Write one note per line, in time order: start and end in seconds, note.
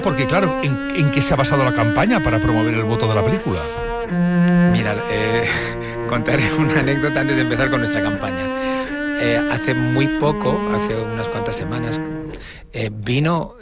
0.00 0.66 C4
0.66 1.35 C#4
1.35 2.04 D4
2.06 2.73 D#4
2.73 3.40 A3
3.40 4.08 A#3
4.09 4.78 F3
4.79 5.47 A#3
5.47 6.14 A#2
6.14 6.82 D#3
6.84 7.52 D#4
7.52 8.18 D4
8.18 8.86 C4
8.88 9.55 D4
9.55 10.23 D#4
10.23 10.90 G#3
10.90 11.58 A#3
11.60 12.28 D#3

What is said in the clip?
Porque claro, ¿en, ¿en qué se ha basado la campaña para promover el voto de la película? Mira, eh, contaré una anécdota antes de empezar con nuestra campaña. Eh, hace muy poco, hace unas cuantas semanas, eh, vino